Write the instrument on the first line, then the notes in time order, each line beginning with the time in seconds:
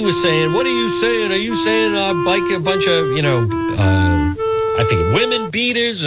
clarinet
0.00 F4
1.46 E4
2.04 F4
2.62 G4
3.21 F4
3.46 E4
3.77 D4
4.35 A4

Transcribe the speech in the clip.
was saying, "What are you saying? Are you saying uh, bike a bunch of you know, uh, I think women beaters